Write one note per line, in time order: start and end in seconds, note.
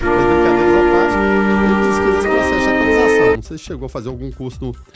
0.00 1.11 A#3
0.00 2.24 D4
0.00 1.12 F4
0.00 2.23 A#4
1.11 2.24 G3
1.11 2.82 G4
2.23 3.35 C4
2.23 3.35 D#4
2.23 3.35 D#5
2.83 3.35 A4